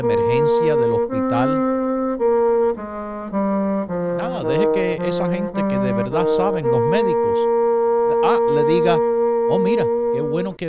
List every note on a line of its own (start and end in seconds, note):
0.00 1.08 A#3
1.08 2.18 C4
2.18 2.73 A#3
2.75 3.30 G#3
3.30 3.86 G3
3.87 4.41 F3
4.41 4.96 D#3
4.96 5.52 F3
5.53 6.08 G3
6.10 6.61 D#3
6.61 10.50 A#3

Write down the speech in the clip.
emergencia del hospital. Nada, deje que esa gente que de verdad saben, los médicos, ah, le diga, oh mira, qué bueno que